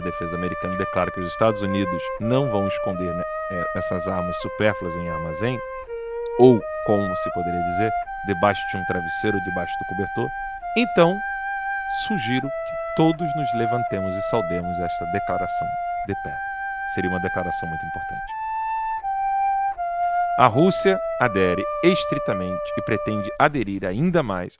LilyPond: \new Staff \with { instrumentName = "flute" } { \time 4/4 \tempo 4 = 82 d''2 c''4 d''4 | dis''2 c''2 | ais'4 dis''4 f''4 g''4~ | g''2~ g''8 f''8 g''4~ |
g''4 e''4 f''4 e''4 | f''2 g''2~ | g''4 a''4 g''4 f''4 | e''4 d''2. | }